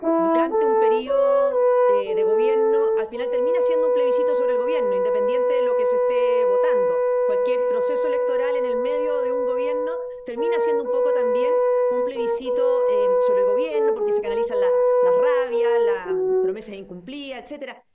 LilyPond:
\new Staff \with { instrumentName = "horn" } { \time 4/4 \tempo 4 = 116 e'4 a'4 cis''4 b'4 | a'2 b'2~ | b'1~ | b'1~ |
b'1 | ais'4 b'2~ b'8 ais'8 | b'2~ b'8 a'8 gis'8 ais'8 | b'2 ais'4 fis'4 | }